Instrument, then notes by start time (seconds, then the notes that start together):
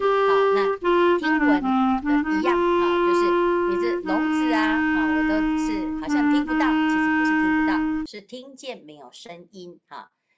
clarinet
0.00 G4
0.81 F4
1.20 D#4
1.38 D4
1.60 C4
2.02 D4
2.22 D#4
2.42 F4
4.03 D#4
6.04 D4
6.44 D#4